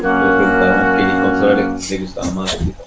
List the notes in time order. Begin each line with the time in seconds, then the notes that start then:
0.00 F#2 A#3 C#4 F#4